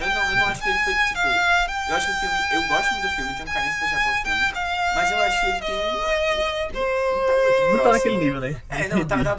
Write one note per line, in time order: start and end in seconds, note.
0.00 0.55 G5
0.60 1.15 G#5
1.15 1.67 F5
1.67 3.45 G5
3.46 4.24 G#5
4.24 4.51 G5
4.54 5.61 F5
5.61 6.70 D#5
6.74 8.37 C5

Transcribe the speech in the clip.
eu não, eu não acho que ele foi, tipo... Eu acho que o filme... Eu gosto muito do filme, tenho um carinho especial pelo filme. Mas eu acho que ele tem uma... Ele não, não, não tá muito Não próximo. tá naquele nível, né? É, não, tava, tava